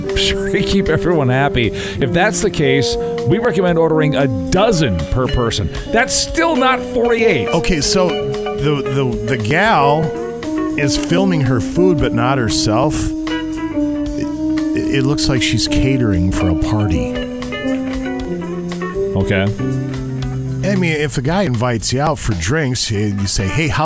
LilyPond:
\new Staff \with { instrumentName = "tuba" } { \time 4/4 \tempo 4 = 92 g2. f4 | ais2 c'4 cis'4 | cis4 cis'4 b4 ais4 | gis2. ais4 |
dis'8 d'8 c'4 d'4 dis'4~ | dis'4 d'4 dis'2 | d'4 dis'4 b4 c'4 | f4 g4 c2 | }